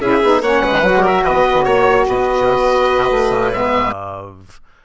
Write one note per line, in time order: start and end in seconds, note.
0.00 0.21 C#4
0.00 0.21 E4
0.00 0.42 G#4
0.00 0.41 E5
0.21 0.41 B3
0.21 0.42 D#4
0.41 0.62 A#3
0.41 0.83 C#4
0.41 0.61 C#5
0.41 1.05 F#5
0.61 0.82 G#3
0.61 1.02 B4
0.82 1.23 F#3
0.82 3.52 F#4
1.02 1.22 A#4
1.02 1.24 E5
1.24 1.65 B3
1.24 1.64 B4
1.24 1.63 D#5
1.63 2.07 A#3
1.63 2.05 C#5
2.07 3.10 B3
2.07 3.93 B4
2.07 3.52 D#5
3.10 3.51 A3
3.52 3.93 G#3
3.52 3.93 B3
3.52 3.93 E5